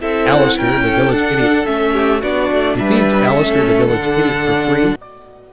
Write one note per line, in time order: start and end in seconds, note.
0.00 0.56 C4
0.00 1.10 E4
0.00 0.56 A4
0.00 0.28 E5
0.31 0.58 F#5
0.56 1.10 C#4
0.56 0.84 A#4
0.56 1.12 G5
0.86 1.93 A4
1.10 1.65 D4
1.10 1.66 F#5
1.65 2.23 A3
1.65 2.21 C#4
1.65 2.21 E5
1.93 2.20 G4
2.20 2.50 B3
2.20 3.33 D4
2.20 2.75 F#4
2.20 2.77 D5
2.51 2.78 A3
2.78 3.33 G3
2.78 3.28 B4
2.78 3.87 E5
3.28 3.88 A3
3.28 4.94 A4
3.35 3.90 C#4
3.87 4.96 D3
3.87 4.96 D4
3.87 4.96 F#5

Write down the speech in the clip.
Alistair, the village idiot. He feeds Alistair, the village idiot, for free